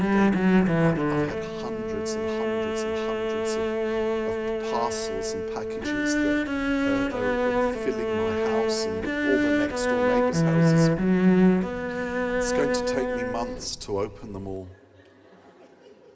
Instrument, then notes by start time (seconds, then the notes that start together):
cello
0.00 G3
0.34 F#3
0.66 E3
0.96 D3
1.30 A3
5.83 D4
6.46 C#4
7.11 B3
7.74 A3
9.05 D4
9.70 B3
10.32 E3
10.97 F#3
11.62 B3